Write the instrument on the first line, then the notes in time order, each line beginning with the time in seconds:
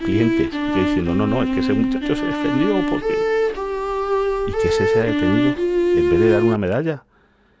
viola
0.00 E4
0.52 D4
1.04 C4
2.01 D4
3.01 A4
3.55 G4
4.53 A4
5.05 D4
5.56 F4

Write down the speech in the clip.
clientes, diciendo, no, no, es que ese muchacho se defendió porque... Y que ese se ha detenido, en vez de dar una medalla.